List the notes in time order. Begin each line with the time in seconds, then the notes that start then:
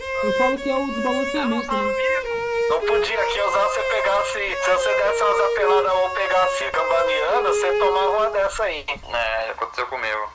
0.00 C5
0.57 C#5
1.70 C5
2.23 A#4
2.80 G#4
3.08 A#4
3.36 C5
4.50 C#5
4.78 C5
5.04 A#4
5.59 G#4
5.90 C#5
6.72 C5
7.29 G#4